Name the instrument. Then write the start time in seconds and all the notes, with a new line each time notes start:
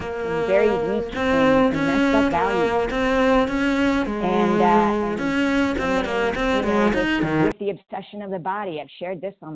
cello
0.00 A#3
1.15 C4
1.74 C#4
2.31 A#3
2.90 C4
3.48 C#4
4.06 G#3
5.18 C#4
5.77 C4
6.04 A#3
6.35 C4
6.63 G#3
6.93 D#4
7.22 D#3